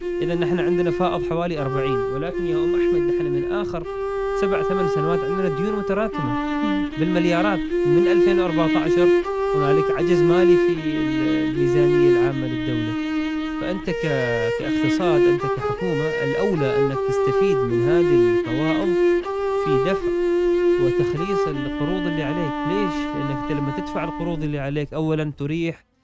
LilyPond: \new Staff \with { instrumentName = "viola" } { \time 4/4 \tempo 4 = 78 f'2 g'4 f'4~ | f'4 g'2. | d'4 dis'4 f'4 dis'8 f'8 | g'4 f'4 dis'4 f'4 |
dis'2 ais'4 dis'8 f'8 | g'16 gis'16 ais'4 gis'8 g'4 f'4 | dis'8 f'8 g'4 f'4. g'8 | d'1 | }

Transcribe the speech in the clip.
إذا نحن عندنا فائض حوالي 40 ولكن يا أم أحمد نحن من آخر سبع ثمان سنوات عندنا ديون متراكمة مم. بالمليارات. من 2014 هنالك عجز مالي في ال- الميزانية العامة للدولة. فأنت ك... كاقتصاد أنت كحكومة الأولى أنك تستفيد من هذه الفوائض في دفع وتخليص القروض اللي عليك. ليش؟ لأنك لما تدفع القروض اللي عليك اولا تريح